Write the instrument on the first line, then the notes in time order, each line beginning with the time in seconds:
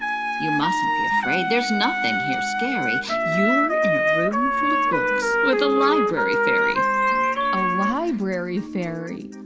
trumpet
0.00 G#5
0.62 A#5
1.22 F#5
3.08 E5
3.69 D#5
4.31 C#5
4.91 B4
5.22 A#4
5.52 G#4
6.16 A#4
6.75 C5
7.35 C#5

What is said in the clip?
You mustn't be afraid. There's nothing here scary. You're in a room full of books with a library fairy. A library fairy.